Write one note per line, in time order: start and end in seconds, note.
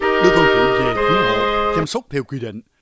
0.00 0.94 D#4
0.00 0.93 G4
0.00 0.95 A#4
0.00 1.84 D#5
0.94 1.84 G#3
0.94 1.84 G#4
0.94 1.84 C5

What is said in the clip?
đưa con khỉ về cứu hộ, chăm sóc theo quy định.